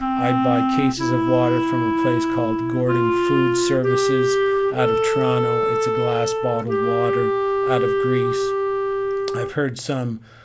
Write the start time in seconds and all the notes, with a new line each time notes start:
0.00 C4
0.97 E4
2.85 F4
3.81 G4
4.74 A4
6.67 G4